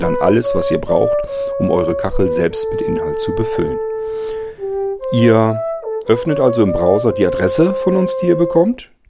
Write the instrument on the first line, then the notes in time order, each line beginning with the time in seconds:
horn
0.00 B4
0.41 C#5
0.86 D5
1.26 C#5
2.10 B4
2.49 A4
4.58 G4
4.99 C5
5.42 E5
5.83 A4
6.05 B4
6.25 C#5
6.65 D5
7.06 C5